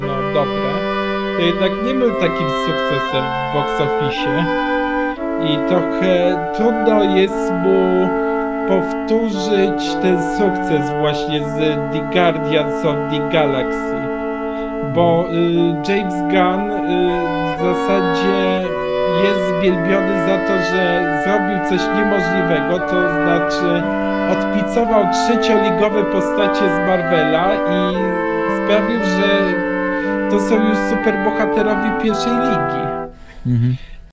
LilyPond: <<
  \new Staff \with { instrumentName = "flute" } { \time 4/4 \tempo 4 = 58 d''2 e''4 fis''4 | g''4 e''4 fis''4 e''4~ | e''4 fis''2 e''4~ | e''2. fis''4~ |
fis''2 d''4 e''4 | fis''4 e''4 d''4 e''4 | f''8 e''8 d''4 e''8 d''8 c''4 | d''8 c''8 b'4 a'4 g'4 | }
  \new Staff \with { instrumentName = "oboe" } { \time 4/4 b'2 c''2 | b'4 a'2.~ | a'1~ | a'1~ |
a'8 b'8 cis''4 b'4 a'4~ | a'4 g'4 fis'4 b'4 | a'4. g'4. a'4~ | a'4. g'4 fis'8 e'4 | }
  \new Staff \with { instrumentName = "clarinet" } { \time 4/4 g'2. a'4 | d'4 e'4 d'4 cis'4~ | cis'4 d'2 cis'4~ | cis'2. d'4~ |
d'4 cis'4 fis'4 e'4 | d'4. cis'8 d'2 | c'4 d'4 c'8 d'8 e'4 | d'2~ d'8 c'8 b4 | }
  \new Staff \with { instrumentName = "bassoon" } { \time 4/4 g2 c'4 a4 | b4 cis'4 d'4 a4~ | a4 d8 e8 fis8 d8 a4~ | a2. d'4~ |
d'4 ais4 b4 cis'4 | d'4 a4 d4 g4 | a4 b4 c'8 b8 a8 g8 | fis4 g4 d4 e4 | }
>>